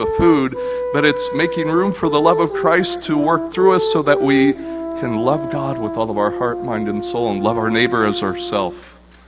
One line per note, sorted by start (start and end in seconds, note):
0.00 0.47 A4
0.52 2.01 B4
2.01 2.49 A4
2.49 2.75 G4
2.77 3.02 F4
3.03 3.53 E4
3.54 4.03 A4
4.03 4.54 G4
4.54 6.05 E4
6.06 8.83 F4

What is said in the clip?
a food, but it's making room for the love of Christ to work through us so that we can love God with all of our heart, mind, and soul and love our neighbor as ourself.